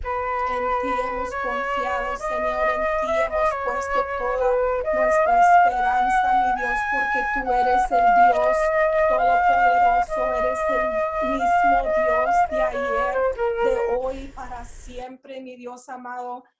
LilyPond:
\new Staff \with { instrumentName = "flute" } { \time 4/4 \tempo 4 = 137 b'2. cis''4~ | cis''4 dis''2 e''8 dis''8 | cis''2 b'4 dis''4 | f''4 fis''2 gis''4~ |
gis''4 fis''4 f''4 dis''4~ | dis''4 f''2 dis''4~ | dis''2 f''4 dis''4 | f''8 dis''8 cis''4 c''8 ais'4. | }